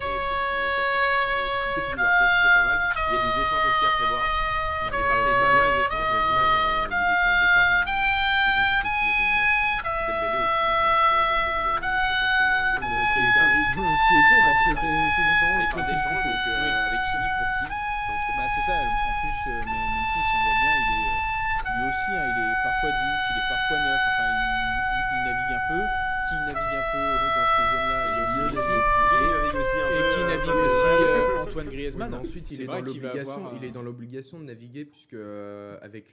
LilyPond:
\new Staff \with { instrumentName = "oboe" } { \time 4/4 \tempo 4 = 61 cis''2 f''4 dis''4~ | dis''4 cis''4 dis''4 f''4 | g''4 gis''4 e''2 | fis''4 gis''4 a''4 gis''4 |
fis''2 gis''2 | a''2 fis''2~ | fis''2. e''4~ | e''4 d''4 c''4 b'4 | }